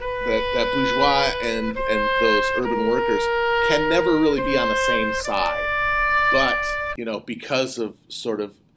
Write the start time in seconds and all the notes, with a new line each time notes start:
0.00 B4
1.75 C5
2.63 A#4
4.36 C5
5.24 D5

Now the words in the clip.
That that bourgeois and and those urban workers can never really be on the same side, but you know because of sort of